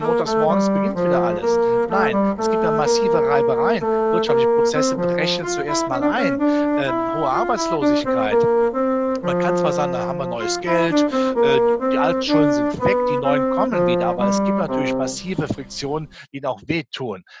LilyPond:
\new Staff \with { instrumentName = "bassoon" } { \time 4/4 \tempo 4 = 127 ais8 a8 g4 f4 ais4 | a8 g8 a4 ais2 | a4 ais4 c'8 f4 f'8 | e'8 cis'16 d'16 cis'8 d'4 e'4 f'8 |
e'8 d'8 c'8 ais4 c'4 f8~ | f2 f'8 e'8 d'8 c'8 | ais4 c'4 d'4 b4 | c'4 f4 g4 c4 | }